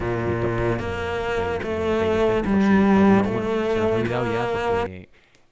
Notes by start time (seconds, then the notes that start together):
0.00 A#2
0.79 A#3
1.63 A3
2.45 G3
3.24 A3
4.06 A#3